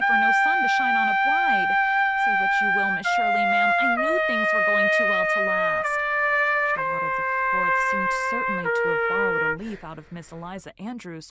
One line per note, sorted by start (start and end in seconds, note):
0.00 3.03 G5
3.03 3.96 F5
3.96 5.83 D#5
5.83 6.77 D5
6.77 8.64 C5
8.64 9.58 A#4